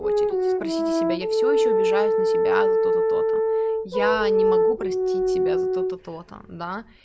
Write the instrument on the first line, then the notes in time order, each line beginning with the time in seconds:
horn
0.00 G#4
0.30 F#4
0.59 E4
1.20 A4
3.92 B4
4.18 A4
4.78 F#4